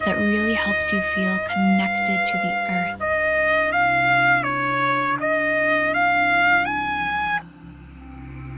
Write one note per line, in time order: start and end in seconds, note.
0.00 1.48 D#5
1.48 2.96 F5
3.00 3.71 D#5
3.71 4.43 F5
4.43 5.17 C#5
5.20 5.94 D#5
5.94 6.65 F5
6.65 7.39 G#5